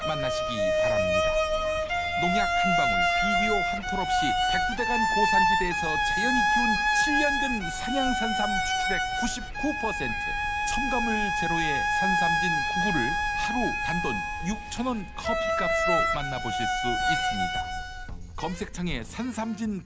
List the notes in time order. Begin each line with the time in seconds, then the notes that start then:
0.00 D#5
1.88 F5
3.82 F#5
4.77 A5
5.70 G#5
7.60 F#5
9.54 G#5
15.24 E5
16.18 F#5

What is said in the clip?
만나시기 바랍니다. 농약 한 방울, 비료 한톨 없이 백두대간 고산지대에서 자연이 키운 7년근 산양산삼 추출액 99%, 첨가물 제로의 산삼진 99를 하루 단돈 6천원 커피값으로 만나보실 수 있습니다. 검색창에 산삼진